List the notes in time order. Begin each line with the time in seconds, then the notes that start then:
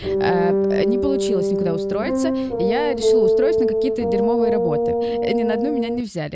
0.03 G3
2.01 C4
2.50 A#3
3.00 A3
4.00 A#3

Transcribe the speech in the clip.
Э, не получилось никуда устроиться. Я решила устроиться на какие-то дерьмовые работы. Э, Ни на одну меня не взяли.